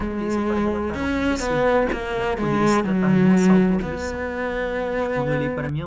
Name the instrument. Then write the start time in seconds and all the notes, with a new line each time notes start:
cello
0.00 G#3
0.94 C#4
1.39 B3
1.92 A#3
2.37 G#3
2.84 F#3
3.81 B3